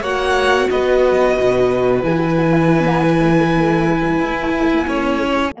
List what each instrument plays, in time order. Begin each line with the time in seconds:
0.00 cello A#3, viola F#4, violin C#5 F#5
0.70 cello B3, violin B4 D#5
1.39 cello B2
2.01 cello E3, viola E4, violin G#5
4.19 cello E4
4.87 cello C#4, violin C#5